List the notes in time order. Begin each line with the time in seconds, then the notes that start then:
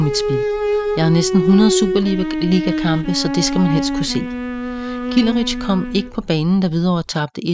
0.00 G#4
1.00 F#4
2.03 D#4
3.04 C#4
4.07 B3